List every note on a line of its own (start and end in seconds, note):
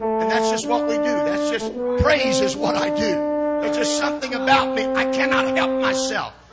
0.00 0.62 A3
0.62 1.58 D4
1.58 1.69 A3
1.74 2.13 B3
2.13 2.53 C4
2.53 4.23 D4
4.27 6.18 C4